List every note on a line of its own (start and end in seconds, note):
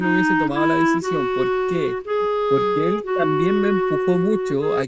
0.00 0.49 D#4
0.52 1.00 E4
1.00 2.02 F#4
2.04 3.03 G#4
3.03 4.56 F#4
4.58 4.83 G#4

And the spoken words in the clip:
no hubiese tomado la decisión. ¿Por qué? Mm, Porque él también me empujó mucho a